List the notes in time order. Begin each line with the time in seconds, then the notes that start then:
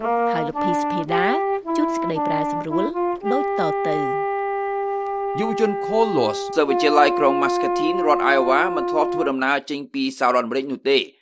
0.00 A#3
0.53 D4
1.07 G4
1.62 E4
2.12 D4
2.66 E4
2.91 F4
3.20 G4
6.63 F4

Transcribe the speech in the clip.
ហើយលោកភីសភេដាជួនសេចក្តីប្រែសម្រួលដូចតទៅ យុវជន Colos សិស្សវិទ្យាល័យក្រុង Muscatine រដ្ឋ Iowa មិនធ្លាប់ធ្វើដំណើរចេញពីសហរដ្ឋអាមេរិកនោះទេ